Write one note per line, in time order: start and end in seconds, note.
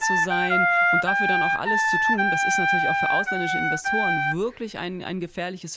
0.00 0.27 A5
0.29 0.49 G5
0.49 1.04 F5
1.05 1.60 G5
1.64 2.17 A5
2.17 3.26 G5
3.26 3.80 F#5
3.83 4.38 G5